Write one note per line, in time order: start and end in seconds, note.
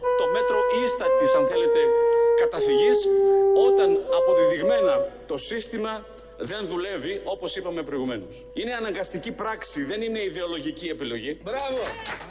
0.02 1.01 B4
1.01 1.52 C5
1.52 2.54 A#4
2.55 3.01 G#4
3.01 4.02 G4
4.06 4.57 C5
4.59 5.09 C#5
5.09 11.68 B4